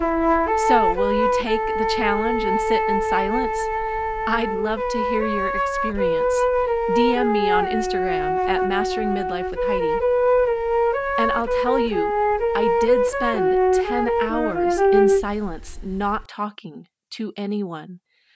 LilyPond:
\new Staff \with { instrumentName = "flute" } { \time 4/4 \tempo 4 = 126 e'4 a'4 b'4 a'4~ | a'1~ | a'2 b'4 cis''4~ | cis''8 b'4. ais'4 gis'4 |
fis'1 | b'8 ais'8 b'4 ais'4 cis''4 | b'8 ais'8 gis'4 ais'4 b'8 cis''8 | fis'4 gis'8 ais'8 dis'8 f'8 g'4 | }